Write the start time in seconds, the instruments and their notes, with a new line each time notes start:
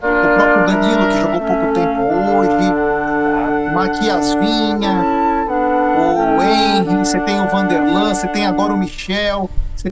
0.00 bassoon A#3, clarinet D4, oboe F4, flute D5
0.67 bassoon G3, oboe A#4, flute E5
1.37 bassoon A3, clarinet C#4, oboe A4
1.73 flute F5
2.05 bassoon D3, clarinet D4
2.74 flute F#5
4.10 bassoon D4
4.78 bassoon C#4, clarinet E4, flute A5
5.45 bassoon B3, clarinet D4, flute F#5
6.15 bassoon A3, clarinet C#4, flute G5
6.83 bassoon D4, clarinet D4, flute F#5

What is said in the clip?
O próprio Danilo, que jogou pouco tempo hoje. Exato. Matias Vinha. O Henry. Você tem o Vanderlan. Você tem agora o Michel. Você